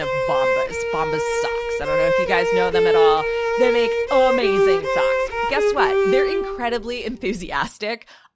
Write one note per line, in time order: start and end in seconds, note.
0.00 0.68 C5
0.69 1.82 A#4
1.84 2.26 C5
2.26 2.71 A#4
2.71 3.17 A4
3.17 4.07 A#4
4.07 4.40 C5
4.40 4.83 G4
4.83 5.28 C5
5.30 5.53 A#4
5.54 5.76 G#4
5.76 6.66 G4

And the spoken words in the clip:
of Bombas, Bombas socks. I don't know if you guys know them at all. They make amazing socks. Guess what? They're incredibly enthusiastic